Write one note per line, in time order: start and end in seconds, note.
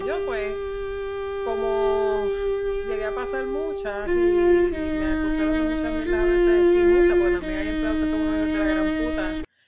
0.00 4.04 G4
4.05 4.72 F4
4.72 6.06 D#4
6.06 7.40 F4
7.41 9.43 D#4